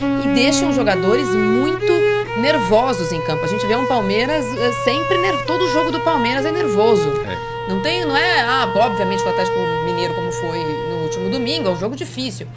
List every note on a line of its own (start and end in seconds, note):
0.00 0.90 C#4
0.90 1.79 F#4
1.79 2.25 G#4
2.26 2.72 A#4
2.74 4.56 B4
4.56 5.45 C#5
5.45 5.90 B4
5.90 6.35 A#4
6.38 7.26 G#4
7.26 11.81 A#4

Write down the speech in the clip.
e deixam jogadores muito nervosos em campo. A gente vê um Palmeiras eh, sempre nervoso. Todo jogo do Palmeiras é nervoso. É. Não tem, não é, ah, obviamente com o Atlético Mineiro como foi no último domingo, é um jogo difícil.